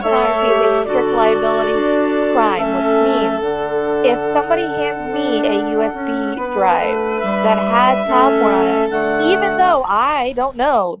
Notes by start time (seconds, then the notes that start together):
0.00 A3 A4 C#5 E5
0.46 G4
0.85 D3 F#4 A4 D5
1.72 D4
2.56 A3 C#4 E5
3.40 D3 D4 F#5
5.11 D4
5.94 C#4
6.36 B3 B4
6.80 A3
7.18 G3 E5
8.06 A3 C#4 A4
8.89 D3 A3 F#5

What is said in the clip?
pornography is a strict liability crime, which means if somebody hands me a USB drive that has child porn on it, even though I don't know